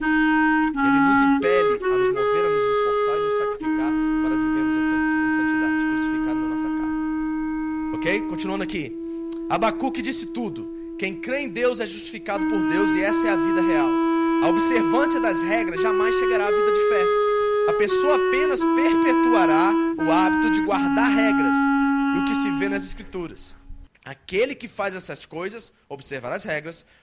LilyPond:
\new Staff \with { instrumentName = "clarinet" } { \time 4/4 \tempo 4 = 84 dis'4 cis'4 gis'8 fis'8 gis'4~ | gis'4 dis'2.~ | dis'1~ | dis'16 e'2.~ e'8.~ |
e'4~ e'16 dis'4 e'4.~ e'16~ | e'2 fis'4 gis'4~ | gis'4 fis'4 e'2 | dis'4 cis'2. | }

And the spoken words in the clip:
Ele nos impele a nos mover, a nos esforçar e nos sacrificar para vivermos em santidade, crucificado na nossa carne. Ok? Continuando aqui. Abacuque disse tudo. Quem crê em Deus é justificado por Deus e essa é a vida real. A observância das regras jamais chegará à vida de fé. A pessoa apenas perpetuará o hábito de guardar regras e o que se vê nas Escrituras. Aquele que faz essas coisas, observar as regras,